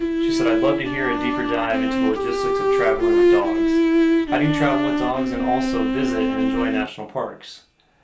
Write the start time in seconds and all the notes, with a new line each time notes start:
0.00 E4
0.85 D4
1.69 C4
2.14 G4
3.00 F4
3.43 E4
4.27 D4
5.14 C4